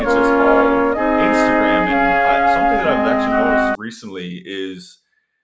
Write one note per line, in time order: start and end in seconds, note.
0.00 0.96 A#3
0.00 0.96 C#4
0.00 0.96 F4
0.00 0.92 C#5
0.92 1.85 C4
0.92 1.88 D#4
0.92 3.30 G#4
0.92 1.86 D#5
1.85 2.79 C#4
1.85 2.82 C#4
1.85 2.83 F5
2.83 3.75 G#3
2.83 3.75 C4
2.83 3.75 D#5
3.30 3.75 F#4